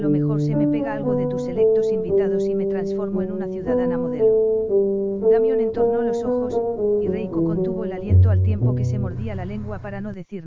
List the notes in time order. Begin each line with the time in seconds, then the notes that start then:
0.00 D3
0.52 D4
0.77 C#4
1.03 B3
1.55 A3
2.08 G3
3.12 F#3
3.65 B3
4.17 A3
4.68 G3
5.21 A3
5.76 A#3
6.24 B3
6.51 A#3
6.77 G#3
7.05 F#3
7.32 E3
7.54 F#3
8.07 F#2
8.60 B2